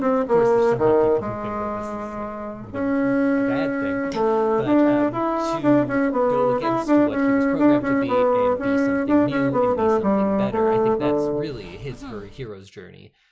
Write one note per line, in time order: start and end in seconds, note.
0.00 0.25 C4
0.27 0.76 A#3
0.77 1.20 D#3
1.20 2.66 G#3
2.72 4.14 C#4
4.14 4.62 A3
4.65 5.12 D4
5.12 5.61 E4
5.62 5.86 D4
5.87 6.11 C#4
6.11 6.60 B3
6.61 6.85 E4
6.86 7.10 D4
7.10 7.57 C#4
7.57 7.81 D4
7.81 8.05 C#4
8.08 8.56 B3
8.59 9.07 C#4
9.07 9.29 D4
9.29 9.51 C#4
9.51 9.75 B3
9.75 10.00 A3
10.02 10.51 G3
10.51 10.98 A3
10.98 11.47 D3